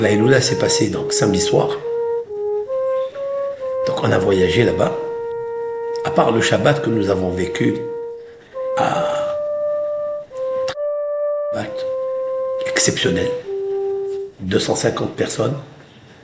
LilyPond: \new Staff \with { instrumentName = "horn" } { \time 4/4 \tempo 4 = 134 gis'4 ais'4 gis'2 | ais'4 gis'4 c''4 cis''4 | c''4 ais'2.~ | ais'1~ |
ais'2. c''4 | d''2. c''4 | d''2 c''2~ | c''4 b'4 g'2 | }